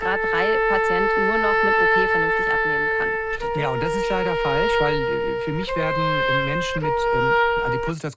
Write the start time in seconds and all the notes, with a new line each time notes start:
0.00 A4
3.40 A#4
5.67 C5
6.81 A#4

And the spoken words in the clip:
Grad 3 Patient nur noch mit OP vernünftig abnehmen kann. Stimmt? Ja, und das ist leider falsch, weil äh, für mich Häufig werden äh, Menschen mit ähm, Adipositas